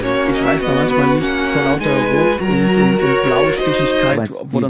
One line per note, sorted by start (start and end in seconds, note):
0.00 0.59 A#3
0.00 0.60 C#4
0.00 1.80 F#4
0.00 0.32 C#5
0.33 0.44 D#5
0.44 0.59 E5
0.60 1.18 B3
0.60 1.20 B3
0.60 0.88 D#5
0.88 1.18 B4
1.18 1.78 A#3
1.18 1.79 C#4
1.18 1.79 F#5
1.78 2.38 G#3
1.78 2.09 D#4
1.78 2.41 B4
1.78 2.38 G#5
2.11 2.36 F4
2.36 2.97 F#3
2.36 4.14 F#4
2.36 3.59 A#4
2.36 2.99 A#5
2.97 3.26 F#4
2.97 3.56 C#5
3.29 3.44 B3
3.44 3.59 F4
3.56 4.16 D#4
3.56 4.16 C5
3.56 4.15 D#5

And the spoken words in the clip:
Ich weiß da manchmal nicht vor lauter Rot und und und Blaustichigkeit, wo die, da